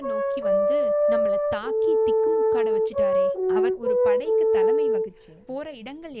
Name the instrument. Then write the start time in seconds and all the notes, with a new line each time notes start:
horn
0.00 C#5
0.41 D5
1.63 A4
2.92 C#5
3.34 F#4
3.83 B4
4.24 A4